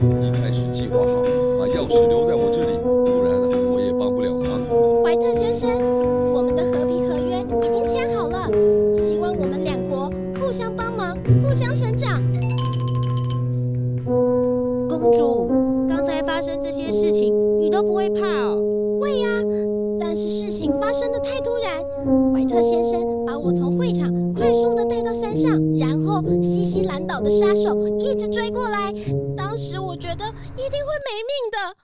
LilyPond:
\new Staff \with { instrumentName = "tuba" } { \time 4/4 \tempo 4 = 64 b,4 b4 ais4 b4~ | b4 ais4 b2 | ais4 gis4 fis2 | b,2. b4 |
ais8 c'8 cis'4 gis2~ | gis2 cis'4. c'8 | ais4 f4 ais4 dis4 | f8 fis8 gis2 cis4 | }